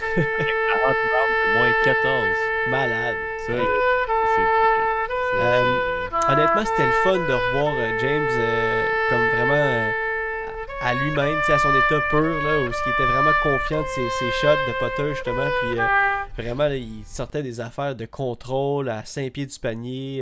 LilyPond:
\new Staff \with { instrumentName = "oboe" } { \time 4/4 \tempo 4 = 118 a'1~ | a'2. b'4 | a'2 b'2 | e'4 a'4 b'4 a'4~ |
a'1~ | a'4 cis''4 d''2 | cis''4 d''2 c''4~ | c''2 b'4 g'4 | }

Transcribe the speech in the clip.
40 rounds de moins 14. Malade. Ça, Hey. c'est- débile. Euh, Honnêtement, c'était le fun de revoir euh, James euh, comme vraiment euh, à, lui-même, à son état pur, là, où il était vraiment confiant de ses, ses shots de putter, justement. Puis vraiment, là, il sortait des affaires de contrôle à 5 pieds du panier.